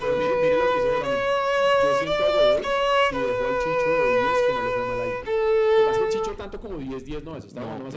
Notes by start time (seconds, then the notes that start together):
0.00 B4
1.03 C#5
2.06 D5
2.63 C#5
3.12 B4
5.25 A4